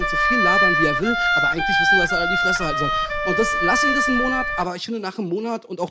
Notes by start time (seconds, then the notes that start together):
0.00 D5
1.02 F5
1.57 G5
2.08 F5
2.59 D#5
3.08 D5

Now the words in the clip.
jetzt so viel labern, wie er will, aber eigentlich wissen wir, was er an die Fresse halten soll. Und das, lass ihn das einen Monat, aber ich finde, nach einem Monat und auch